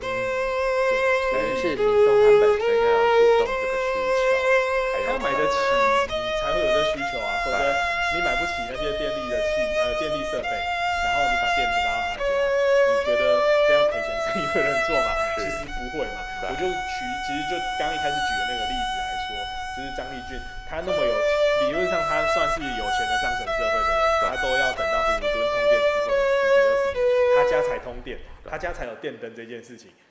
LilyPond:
\new Staff \with { instrumentName = "violin" } { \time 4/4 \tempo 4 = 69 c''2 gis'4 ais'4 | c''2 cis''4 dis''4 | f''2 dis''2 | f''2 cis''4 d''4 |
e''2 fis''2~ | fis''1 | d''4 e''4 fis''4 e''4 | fis''8 e''8 d''4 cis''4 b'4 | }